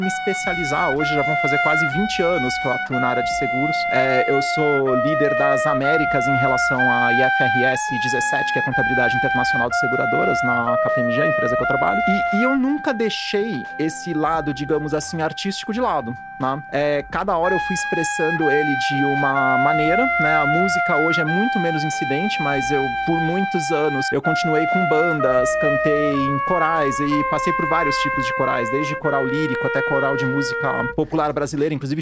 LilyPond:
\new Staff \with { instrumentName = "trumpet" } { \time 4/4 \tempo 4 = 62 fis''4 f''4 fis''4 f''4~ | f''4 dis''4 f''4 g''4 | gis''4 g''4 f''4 dis''4 | f''4 g''2.~ |
g''2 gis''4 g''4 | f''2 g''2~ | g''4 f''4 dis''4 cis''4 | c''2 ais'2 | }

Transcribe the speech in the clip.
me especializar. Hoje já vão fazer quase 20 anos que eu atuo na área de seguros. É, eu sou líder das Américas em relação à IFRS 17, que é a contabilidade internacional de seguradoras na KPMG, a empresa que eu trabalho. E, e eu nunca deixei esse lado, digamos assim, artístico de lado. Né? É, cada hora eu fui expressando ele de uma maneira, né? A música hoje é muito menos incidente, mas eu, por muitos anos, eu continuei com bandas, cantei em corais e passei por vários tipos de corais, desde coral lírico até coral de música popular brasileira. Inclusive,